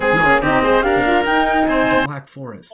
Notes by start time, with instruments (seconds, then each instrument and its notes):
0.00 cello G#3, horn C4, oboe G#4, flute G#4
0.22 cello A#3, horn C#4
0.41 cello C4, horn D#4, oboe G4, flute D#5
0.62 horn G#4, oboe C5
0.81 cello D4, horn G4, oboe A#4, flute F5
1.06 horn F4
1.25 cello D#4, horn D#4, flute G5
1.65 cello C4, oboe C5, flute G#5